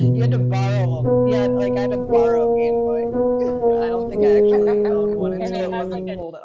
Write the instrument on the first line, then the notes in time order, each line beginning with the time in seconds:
tuba
0.00 B2
1.04 B3
2.09 A#3
3.12 B3
3.60 A#3
4.14 G#3
5.18 F#3